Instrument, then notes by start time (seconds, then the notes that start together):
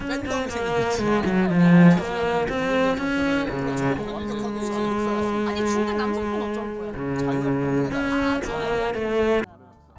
cello
0.00 C#4
0.25 C4
0.49 A#3
0.98 G#3
1.25 F#3
1.49 F3
1.97 A#3
2.48 C4
2.97 C#4
3.49 C#3
3.96 G#3
6.94 C#3
7.91 C#4
8.44 A#3
8.94 A3